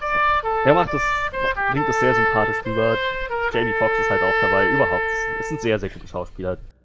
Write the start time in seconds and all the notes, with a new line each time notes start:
0.00 D5
0.43 A4
0.86 D5
1.32 C5
1.55 G4
1.75 A4
2.64 C5
3.29 A#4
3.52 A4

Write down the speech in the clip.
So. Der macht das, bringt das sehr sympathisch rüber. Jamie Foxx ist halt auch dabei. Überhaupt, es sind sehr, sehr gute Schauspieler